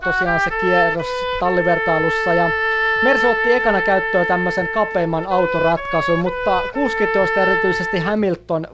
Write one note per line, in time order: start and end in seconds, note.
0.01 0.25 F#4
0.25 0.49 G4
0.49 0.97 A4
0.98 1.43 B4
1.43 5.27 A4
5.30 5.76 B4
5.76 6.24 C#5
6.24 6.72 B4
6.74 8.15 A4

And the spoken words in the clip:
tosiaan se kierros tallivertailussa ja Mersu otti ekana käyttöön tämmöisen kapeimman autoratkaisun, mutta kuskit, joista erityisesti Hamilton